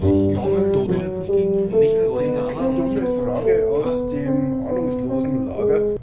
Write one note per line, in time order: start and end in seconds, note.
0.00 0.42 G2
0.42 0.85 G3
0.87 1.27 F#3
1.27 1.70 G3
1.71 2.12 A3
2.12 2.55 B3
2.58 3.00 C4
3.00 3.41 B3
3.41 3.83 A3
3.83 4.25 B3
4.25 4.67 C4
4.68 5.08 B3
5.08 5.51 C4
5.56 5.97 G#3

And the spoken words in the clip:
Ich, Ich glaube, ich Dodo. jetzt nicht gegen. Nicht, wo ich da war. Dumme Frage aus dem ahnungslosen Lager.